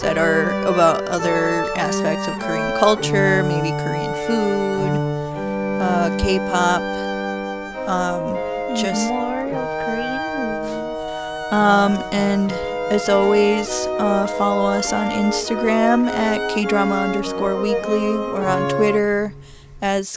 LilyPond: <<
  \new Staff \with { instrumentName = "violin" } { \time 4/4 \tempo 4 = 101 d''2 a''4 ais''4 | g''4 fis''2.~ | fis''4 g''2.~ | g''2 f''2 |
g''2 fis''2~ | fis''4 f''2 dis''4 | f''2 dis''4 fis''4 | f''4 dis''2 cis''4 | }
  \new Staff \with { instrumentName = "horn" } { \time 4/4 b'2 d''2 | cis''4 a'2.~ | a'4 b'2.~ | b'4 c''2 ais'4~ |
ais'1~ | ais'4 b'4 ais'8 gis'8 fis'4 | b'4 ais'8 gis'8 fis'4 gis'4~ | gis'4 ais'4 gis'2 | }
  \new Staff \with { instrumentName = "trombone" } { \time 4/4 g'2 a'4 g'4 | e'4 d'2.~ | d'1~ | d'4 dis'2 d'4 |
dis'1~ | dis'2 d'4 dis'4~ | dis'4 d'4 dis'2 | cis'4. c'16 ais16 c'4 f'4 | }
  \new Staff \with { instrumentName = "double bass" } { \time 4/4 g2 fis4 g4 | a4 d2 d'4 | d4 g2.~ | g4 c'4 gis4 ais4 |
dis2.~ dis8 f8 | fis8 dis8 gis4 ais4 b8 ais8 | gis4 ais4 b4 c'4 | cis'4 fis4 gis4 cis4 | }
>>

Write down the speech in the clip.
that are about other aspects of Korean culture, maybe Korean food, uh, K-pop. Um, And Just- more of Korean movies. Um, and as always, uh, follow us on Instagram at kdrama underscore weekly. We're on Twitter as